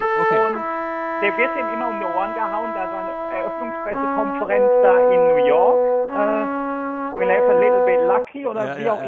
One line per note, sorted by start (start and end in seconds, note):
0.00 0.54 A4
0.54 3.92 E4
3.93 4.47 C#4
4.47 6.08 B3
6.08 7.16 C#4
7.18 8.25 B3